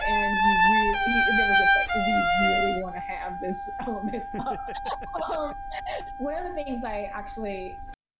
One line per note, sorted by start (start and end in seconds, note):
0.00 0.93 A5
0.93 1.87 G5
1.88 2.82 F5
2.82 7.94 G5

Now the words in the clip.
and you really they were just like, we really want to have this element. um, one of the things I actually